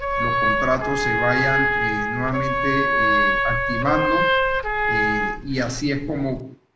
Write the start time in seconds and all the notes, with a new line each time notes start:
0.00 C#5
0.80 G#4
2.32 C#5
3.85 C5
4.63 G#4